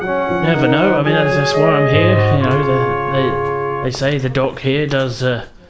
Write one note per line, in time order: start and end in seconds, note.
0.00 0.26 F#3
0.00 0.52 C#4
0.00 0.40 C#5
0.00 1.01 F#5
0.28 0.53 F3
0.41 0.53 B4
0.52 1.04 D#3
0.52 1.03 D#4
0.52 0.78 A#4
0.78 1.03 C5
1.03 1.29 F3
1.03 2.17 G#4
1.03 1.91 C#5
1.03 1.53 G#5
1.30 1.52 F#3
1.52 1.90 G#3
1.52 2.39 D#5
1.91 2.42 G#2
1.91 2.42 C5
2.17 2.40 F#4
2.39 3.95 C#3
2.39 3.91 F4
2.39 3.93 G#4
2.39 3.91 C#5